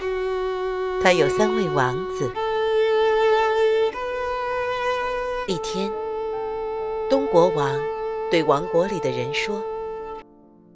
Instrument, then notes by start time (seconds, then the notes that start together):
violin
0.00 F#4
2.34 A4
3.93 B4
5.48 A4